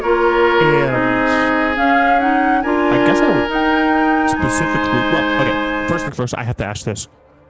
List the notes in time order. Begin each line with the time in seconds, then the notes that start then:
0.00 A#3 F4 A#4 C#5
0.86 C4 D#4 G#4 D#5
1.75 C#4 F5
2.19 D#4 F#5
2.61 D4 F4 A#4 G#5
3.47 D#4 G5
4.35 G#3 C5 G#5